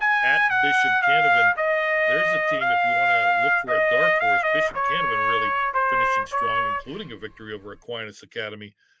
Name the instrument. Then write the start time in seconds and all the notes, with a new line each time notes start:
trumpet
0.00 G#5
0.49 F#5
1.02 F5
1.56 D#5
2.60 F5
3.67 D#5
4.20 F5
4.43 D#5
4.74 C#5
5.74 C5
6.31 C#5